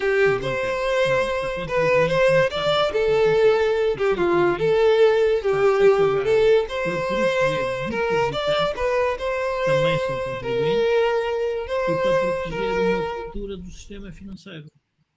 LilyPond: \new Staff \with { instrumentName = "violin" } { \time 4/4 \tempo 4 = 144 g'4 c''2. | b'4 c''4 d''4 a'4~ | a'4. g'8 f'4 a'4~ | a'4 g'2 a'4 |
c''2. ais'4 | d''4 b'4 c''2~ | c''4 ais'2. | c''2 ais'2 | }